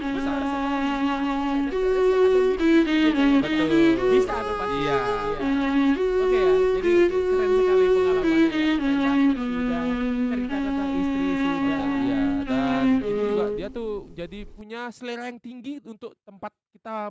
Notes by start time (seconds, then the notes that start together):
0.00 C#4
1.71 F#4
2.59 E4
2.86 D#4
3.13 C#4
3.44 D#4
3.69 E4
3.96 F#4
4.27 G#4
5.39 C#4
5.96 F#4
6.83 F4
7.09 F#4
8.23 E4
8.50 D#4
8.78 C#4
9.36 B3
10.49 C#4
12.46 C4
13.01 G#3